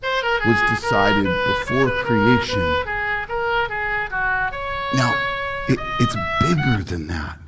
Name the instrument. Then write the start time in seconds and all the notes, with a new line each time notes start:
oboe
0.02 C5
0.23 A#4
0.39 G#4
0.82 A#4
1.24 B4
1.66 C#5
1.86 B4
2.04 A#4
2.48 B4
2.85 G#4
3.28 A#4
3.69 G#4
4.10 F#4
4.51 C#5
5.76 D#5
6.14 E5
6.57 F#5